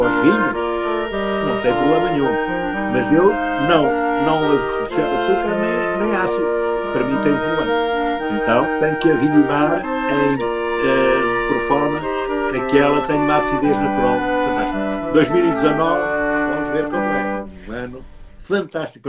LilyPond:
<<
  \new Staff \with { instrumentName = "flute" } { \time 4/4 \tempo 4 = 110 ais'8 c''8 d''4 dis''4 f''4 | g''2 f''2 | dis''4 f''4 dis''4 d''4~ | d''4 dis''4 f''4 g''4~ |
g''2 a''4 ais''4~ | ais''2. a''4~ | a''4 g''4 fis''4 e''4~ | e''4 d''2 b'4 | }
  \new Staff \with { instrumentName = "oboe" } { \time 4/4 f'4 ais'2.~ | ais'2 c''4 ais'4~ | ais'4 c''4 a'4 ais'4~ | ais'1~ |
ais'2 c''4 d''4~ | d''2 c''8 ais'8 e''4 | d''4 b'2. | a'8 g'8 fis'2 g'4 | }
  \new Staff \with { instrumentName = "clarinet" } { \time 4/4 d'8 dis'8 f'4 g'4 f'4 | dis'8. d'16 dis'2 d'4 | g'4 f'2.~ | f'4 dis'4. d'8 dis'4~ |
dis'8 f'8 g'8 f'8 dis'4 f'4~ | f'2 g'2 | fis'4 d'2. | cis'4 d'2. | }
  \new Staff \with { instrumentName = "bassoon" } { \time 4/4 ais,4 ais8 a8 g4 d4 | dis8 f8 g4 gis4 ais4 | dis4 a4 f4 ais4~ | ais8 gis8 g8 dis8 ais4 dis4~ |
dis4 dis'8 d'8 c'4 ais4~ | ais2 dis'8 d'8 c'4 | d'4 g4 b4 g8 e8 | a4 d2 g4 | }
>>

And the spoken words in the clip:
os vinhos, não tem problema nenhum. Mas eu não, não adiciono açúcar nem, nem ácido. Para mim tem um problema. Então tenho que avidimar em, uh, por forma a que ela tenha uma acidez natural fantástica. 2019, vamos ver como é. É um ano fantástico